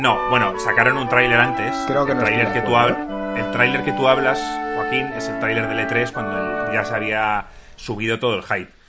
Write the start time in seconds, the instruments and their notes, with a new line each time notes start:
0.00 bassoon B3, clarinet F#4, oboe D5, flute A5
0.50 bassoon A3, oboe C#5, flute B5
0.78 flute A5
1.00 bassoon B3, clarinet E4, oboe D5, flute G5
1.52 bassoon C#4, oboe E5
2.03 clarinet D4, bassoon D4, oboe A4, flute F#5
3.06 bassoon G3, oboe B4, flute E5
3.58 flute F#5
3.85 flute G5
4.07 bassoon A3, oboe A4, flute F#5
5.09 bassoon A2, clarinet C#4, flute E5
5.61 oboe G4
6.12 bassoon D3, clarinet A3, oboe F#4, flute D5